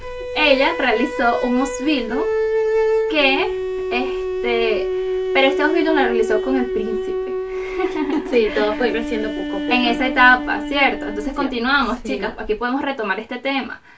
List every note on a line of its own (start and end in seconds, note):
0.00 2.10 B4
2.10 3.15 A4
3.19 8.44 F#4
8.45 11.61 D4